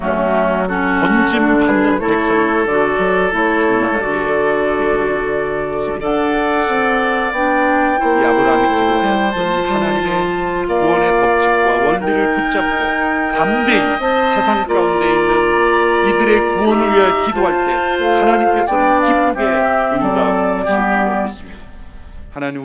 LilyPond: <<
  \new Staff \with { instrumentName = "flute" } { \time 4/4 \tempo 4 = 90 fis'4 a'4. b'8 cis''4 | d''4 cis''4 d''2~ | d''4 fis''2 g''4~ | g''2 a''2 |
f''2 g''2~ | g''4 a''4 ais''2~ | ais''2 a''4 f''4 | g''8 f''8 e''4 d''2 | }
  \new Staff \with { instrumentName = "oboe" } { \time 4/4 cis'4 fis'4. gis'8 a'4~ | a'1~ | a'4 d''2. | c''1 |
d''2 ais'2 | dis''2 d''2~ | d''4 e''4 c''2 | d''4 g'4 a'4 g'4 | }
  \new Staff \with { instrumentName = "clarinet" } { \time 4/4 a4 cis'4 d'4 e'4 | fis'4 e'4 fis'2~ | fis'4 a'2 d'4 | e'2 f'2~ |
f'2 dis'2 | ais'4 c''4 f'2~ | f'4 g'4 f'2 | d'4 c'2 b4 | }
  \new Staff \with { instrumentName = "bassoon" } { \time 4/4 fis2 d4 a4 | d8 fis8 a4 d2~ | d4 d'4 c'4 b4 | ais4 a8 g8 f8 g8 f4 |
ais2 dis4 dis'4~ | dis'8 d'8 c'4 ais2~ | ais4 dis'4 f'4 a4 | b4 c'4 fis4 g4 | }
>>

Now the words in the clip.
가운데 건짐 받는 백성들이 충만하게 되기를 기대하고 계십니다. 이 아브라함이 기도하였던 이 하나님의 구원의 법칙과 원리를 붙잡고 담대히 세상 가운데 있는 이들의 구원을 위해 기도할 때 하나님께서는 기쁘게 응답하실 줄로 믿습니다. 하나님